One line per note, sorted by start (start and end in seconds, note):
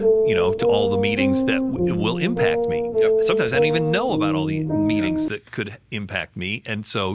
0.00 0.58 A3
0.59 1.16 A#3
1.16 1.74 C4
1.77 2.35 F3
2.36 2.93 A#3
2.93 3.51 A3
3.52 4.09 A#3
4.09 4.67 D#3
4.69 5.27 D#4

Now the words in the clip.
you know to all the meetings that w- will impact me. Yep. Sometimes I don't even know about all the meetings that could impact me and so